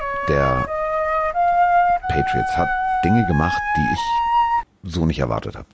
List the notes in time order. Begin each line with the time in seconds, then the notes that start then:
0.00 C#5
0.66 D#5
1.33 F5
2.00 F#5
3.29 G#5
3.95 A#5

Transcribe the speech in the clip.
der Patriots hat Dinge gemacht, die ich so nicht erwartet habe.